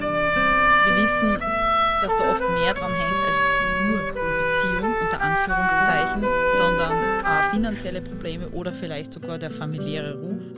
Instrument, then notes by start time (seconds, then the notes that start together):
oboe
0.00 D5
1.39 E5
2.07 A4
2.39 B4
2.74 C#5
4.15 B4
4.82 A4
5.18 G4
5.47 F#4
6.22 B4
6.88 A4
7.23 G4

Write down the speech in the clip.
Wir wissen, dass da oft mehr dran hängt als nur die Beziehung unter Anführungszeichen, sondern auch finanzielle Probleme oder vielleicht sogar der familiäre Ruf